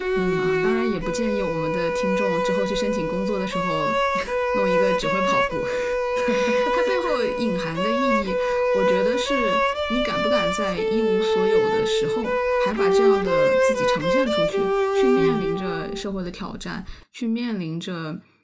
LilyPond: \new Staff \with { instrumentName = "violin" } { \time 4/4 \tempo 4 = 120 fis'2 b'2~ | b'2. cis''4~ | cis''8 b'4. cis''4 b'4~ | b'2.~ b'8 cis''8~ |
cis''8 b'2 cis''4 d''8~ | d''4. a'2~ a'8~ | a'8 b'4 g'4 c''4 b'8 | c''8 d''8 g'2. | }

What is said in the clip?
嗯啊，当然也不建议我们的听众之后去申请工作的时候弄一个只会跑步。它背后隐含的意义，我觉得是你敢不敢在一无所有的时候，还把这样的自己呈现出去，去面临着社会的挑战，去面临着